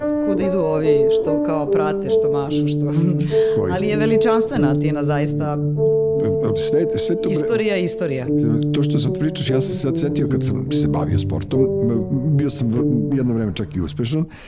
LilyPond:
\new Staff \with { instrumentName = "tuba" } { \time 4/4 \tempo 4 = 146 d'4 cis'4 a4 d'4 | g4 a4 d2 | a4 fis8 d8 a4 d4~ | d2 a2~ |
a1 | d2 fis4 g8 fis8 | e8 d8 c4 d4 g,4 | g4 fis4 cis4 d4 | }